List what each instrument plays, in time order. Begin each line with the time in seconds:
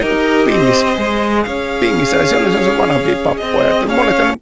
0.00 cello D#4, viola G4, violin A#4 D#5
0.46 cello C4, violin C5
0.95 cello G#3, viola G#4
1.43 cello C#4, violin C#5 F5
3.37 cello C4, violin D#5
3.87 cello C#4, violin C#5 F5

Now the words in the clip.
niin kuin pingis pingissä ja se on, se on se vanhempi pappoja. Että monet on,